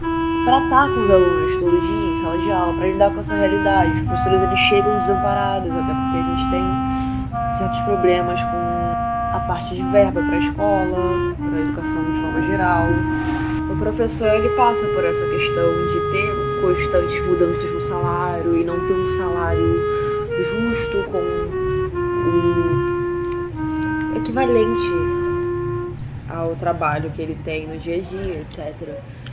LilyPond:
\new Staff \with { instrumentName = "clarinet" } { \time 4/4 \tempo 4 = 74 e'4 fis'4 e'2 | dis'4 b2 c'4~ | c'4 ais2. | c'8 d'8 dis'8 f'8 d'8 dis'4.~ |
dis'4. gis'2~ gis'8~ | gis'2. fis'4 | gis'4 ais'4 gis'8 fis'8 f'4~ | f'4 dis'4 f'2 | }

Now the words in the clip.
Para estar com os alunos todo dia em sala de aula, para lidar com essa realidade. Os professores eles chegam desamparados, até porque a gente tem certos problemas com a parte de verba para a escola, para a educação de forma geral. O professor ele passa por essa questão de ter constantes mudanças no salário e não ter um salário justo com o equivalente ao trabalho que ele tem no dia a dia, etc.